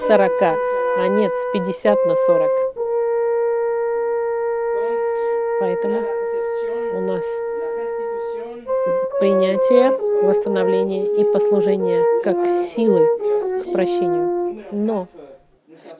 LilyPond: \new Staff \with { instrumentName = "horn" } { \time 4/4 \tempo 4 = 132 b'1 | c''2 ais'2~ | ais'1~ | ais'1~ |
ais'2. c''4 | cis''4 c''4 gis'4 ais'4 | gis'2 ais'4 f'4 | ais'4 gis'8 fis'8 f'2 | }